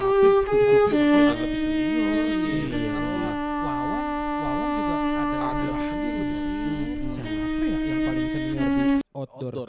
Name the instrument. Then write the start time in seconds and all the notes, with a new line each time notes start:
viola
0.00 G4
0.46 G#4
0.91 D4
1.34 D#4
2.71 D4
7.24 D#4
8.57 C#4